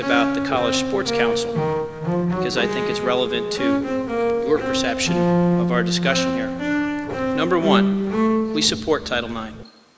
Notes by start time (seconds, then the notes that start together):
0.00 C#4
0.56 C4
1.05 A#3
1.56 D#3
2.05 F3
2.31 F#3
2.59 G#3
3.57 C#4
3.83 C4
4.07 A#3
4.60 C4
5.06 F3
6.09 C4
6.59 D4
7.13 C4
7.60 G3
8.12 A3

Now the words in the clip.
about the College Sports Council, because I think it's relevant to your perception of our discussion here. Number one, we support Title IX.